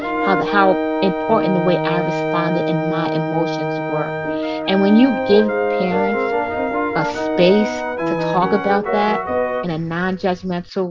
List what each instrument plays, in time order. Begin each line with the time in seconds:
0.00 tuba D#4, trombone F4, horn A#4, trumpet F5
0.22 tuba D4
0.43 tuba D#4, trombone D#4, trumpet G5
1.28 tuba D#3
4.25 tuba D#4
4.42 trumpet F5
4.64 trumpet G5
4.84 tuba D4
5.05 tuba C4, horn C5
5.28 tuba A#3
5.47 tuba G#3, trumpet F5
5.89 tuba A#3, trombone D4, horn A#4
6.10 tuba G#3, trombone C4
6.30 tuba A#3, trombone D4
6.49 trombone D#4
6.56 tuba C4
6.70 tuba D4, trombone F4
6.94 tuba A#3, trombone D4
7.13 tuba D#4, trombone D#4, trumpet F#5
7.38 tuba C#4
7.57 tuba B3, horn B4
7.97 tuba E3, trombone E4, trumpet G#5
8.18 trombone D#4
8.40 tuba F#3, trombone C#4, horn A#4, trumpet F#5
8.60 tuba G#3, horn B4
8.84 tuba A#3, trombone F#4, horn C#5, trumpet E5
9.04 tuba F#3, horn A#4
9.25 tuba B3, horn B4, trumpet D#5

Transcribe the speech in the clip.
how the, how important the way I responded and my emotions were. And when you give parents a space to talk about that in a non-judgmental